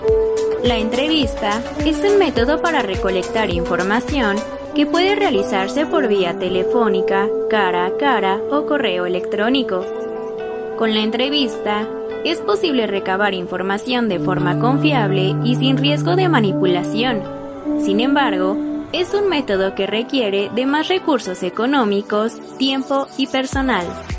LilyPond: \new Staff \with { instrumentName = "tuba" } { \time 4/4 \tempo 4 = 102 a4 b4 cis'4 d'4 | b4 ais4 b4 cis'4 | d'4 b4 g4 a4~ | a1~ |
a1~ | a1 | d1 | d'4 cis'4 d'2 | }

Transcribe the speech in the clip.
La entrevista es un método para recolectar información que puede realizarse por vía telefónica, cara a cara o correo electrónico. Con la entrevista, es posible recabar información de forma confiable y sin riesgo de manipulación. Sin embargo, es un método que requiere de más recursos económicos, tiempo y personal.